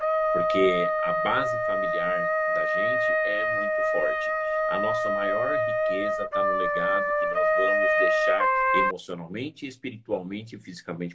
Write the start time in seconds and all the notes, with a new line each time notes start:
0.00 D#5
6.32 D5
7.34 D#5
8.39 C5